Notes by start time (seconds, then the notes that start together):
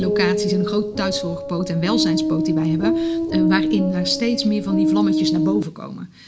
0.00 G#3
0.94 C#4
1.84 D#4
2.81 E4
3.30 D#4
3.75 C#4
4.68 D#4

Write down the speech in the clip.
locaties en een grote thuiszorgpoot en welzijnspoot die wij hebben, waarin er steeds meer van die vlammetjes naar boven komen.